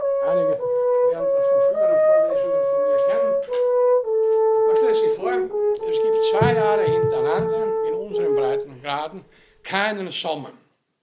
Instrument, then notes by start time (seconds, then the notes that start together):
horn
0.00 C#5
0.58 B4
1.16 C#5
1.74 D#5
2.29 C#5
3.47 B4
4.03 A4
5.19 F#4
5.49 G#4
5.79 A4
8.10 G#4